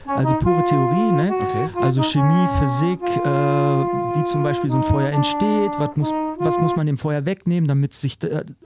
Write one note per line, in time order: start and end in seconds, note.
0.05 0.22 C#4
0.22 0.42 D#4
0.42 1.26 F4
1.26 1.68 F#4
1.71 1.92 F4
1.94 2.11 D#4
2.11 2.97 C#4
2.97 4.67 F4
4.67 5.09 D#4
5.09 5.94 D4
5.98 6.36 D#4
6.36 6.78 F4